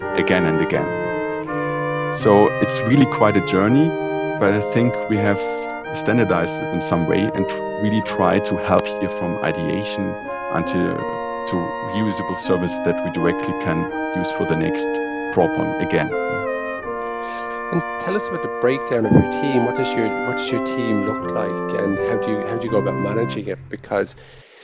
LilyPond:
<<
  \new Staff \with { instrumentName = "trumpet" } { \time 4/4 \tempo 4 = 82 ais'4 c''4 d''4 dis''4 | f''4 g''4 f''2 | g''2 ais''4 gis''4~ | gis''2. ais''4~ |
ais''4 gis''2 g''4 | gis''4 g''4 f''8 dis''8 d''4~ | d''2 g''4 f''4 | e''4 d''2 c''4 | }
  \new Staff \with { instrumentName = "horn" } { \time 4/4 g'4 a'4 b'4 c''4 | ais'8 gis'8 g'4 c''4 ais'4~ | ais'2. c''4~ | c''2 cis''2~ |
cis''4 dis''4 ais'2~ | ais'2 c''4 ais'4~ | ais'2 g'2~ | g'4 a'4 g'8 f'8 e'4 | }
  \new Staff \with { instrumentName = "trombone" } { \time 4/4 d'4 dis'4 f'4 g'4 | f'4 dis'2 d'4 | dis'1~ | dis'2 f'2~ |
f'4 dis'4 f'4 dis'4 | ais4 dis'4 c'4 f'4~ | f'2 d'2 | c'2 b4 g4 | }
  \new Staff \with { instrumentName = "tuba" } { \time 4/4 g4 f8 dis8 d4 c4 | d4 dis4 gis4 ais4 | dis2 g4 gis4~ | gis2 cis'8 c'8 ais4~ |
ais4 c'4 d'4 dis'4 | d'4 dis'4 a4 ais4~ | ais2 b2 | c'4 f4 g4 c4 | }
>>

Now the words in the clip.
again and again. So it's really quite a journey, but I think we have standardized it in some way and really try to help here from ideation until to reusable service that we directly can use for the next problem again. And tell us about the breakdown of your team. What does your what does your team look like, and how do you how do you go about managing it? Because